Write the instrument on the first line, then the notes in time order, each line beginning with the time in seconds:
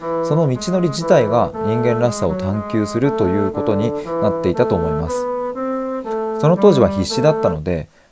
bassoon
0.00 E3
0.54 G#3
0.99 E3
1.53 A3
2.03 G#3
2.27 F#3
2.51 G#3
3.02 A3
3.52 D3
4.04 E3
4.53 A3
5.05 B3
5.54 C4
6.03 A3
6.55 G3
7.09 A3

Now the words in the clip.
その道のり自体が人間らしさを探求するということになっていたと思います。その当時は必死だったので